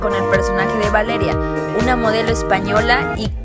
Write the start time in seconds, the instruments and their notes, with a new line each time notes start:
0.00 tuba A#3, trombone F4, horn A#4, trumpet D5
1.03 tuba D#3, trombone G4, trumpet D#5
2.64 trombone G#4, trumpet F5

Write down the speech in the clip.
con el personaje de Valeria, una modelo española, y